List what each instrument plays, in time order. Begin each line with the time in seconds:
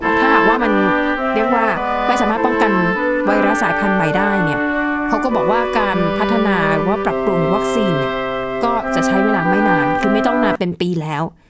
0.00 bassoon A3, clarinet E4, oboe A4, flute C5
0.58 bassoon B3, clarinet D4, oboe G4, flute D5
1.16 bassoon C4, clarinet C4, flute E5
1.50 oboe A4
1.74 bassoon G#3, clarinet B3, oboe B4, flute D5
2.34 bassoon A3, clarinet E4, oboe A4, flute C5
2.93 bassoon B3, clarinet D4, flute B4
3.24 bassoon C4, oboe G4
3.52 bassoon D4, flute A4
4.11 oboe F#4
4.71 flute D5
5.28 bassoon B3, clarinet F#4, oboe B4
5.90 bassoon G3, clarinet G4
7.07 bassoon C3, oboe C5, flute E5
8.81 bassoon C4, clarinet C4, oboe G4
9.40 bassoon B3, clarinet D4, flute G5
9.99 clarinet C4, bassoon C4, flute E5
10.28 bassoon B3, clarinet D4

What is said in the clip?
ถ้าหากว่ามันเรียกว่าไม่สามารถป้องกันไวรัสสายพันธุ์ใหม่ได้เนี่ยเขาก็บอกว่าการพัฒนาหรือว่าปรับปรุงวัคซีนเนี่ยก็จะใช้เวลาไม่นาน คือไม่ต้องนานเป็นปีแล้ว